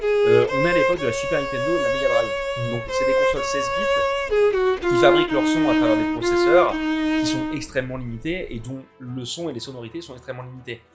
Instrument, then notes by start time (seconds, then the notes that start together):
violin
0.00 G#4
0.48 C5
0.97 C#5
2.88 C5
3.36 C#5
4.29 G#4
4.53 F#4
4.82 F4
5.28 D#4
6.21 F4
6.70 D#4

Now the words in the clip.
euh, on est à l'époque de la Super Nintendo et de la Mega Drive. Donc c'est des consoles 16 bits qui fabriquent leur son à travers des processeurs qui sont extrêmement limités et dont le son et les sonorités sont extrêmement limités.